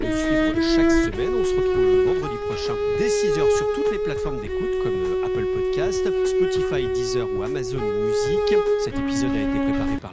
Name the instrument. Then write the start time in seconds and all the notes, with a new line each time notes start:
viola
0.02 D#4
0.54 E4
1.13 F#4
2.22 G#4
4.47 F#4
7.77 G#4
8.91 C#4